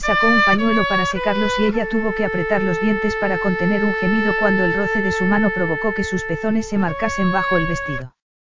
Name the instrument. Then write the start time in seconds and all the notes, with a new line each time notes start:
oboe
0.02 D5
0.58 C#5
1.15 B4
1.72 A4
6.87 C#5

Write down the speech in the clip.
sacó un pañuelo para secarlos y ella tuvo que apretar los dientes para contener un gemido cuando el roce de su mano provocó que sus pezones se marcasen bajo el vestido.